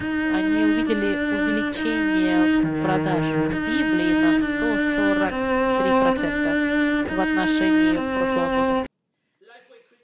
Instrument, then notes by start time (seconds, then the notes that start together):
cello
0.00 D#4
0.86 D4
1.76 D#4
2.63 D#3
3.52 D#4
4.40 D4
5.29 C4
6.16 D4
7.08 D#4
7.95 C4